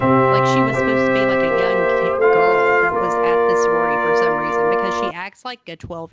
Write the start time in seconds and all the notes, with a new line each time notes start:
0.00 C3 C4 G4 E5
0.73 C4 G4 C5
1.49 A#3
2.17 A3 F4 F5
2.91 A#3 A#4 D5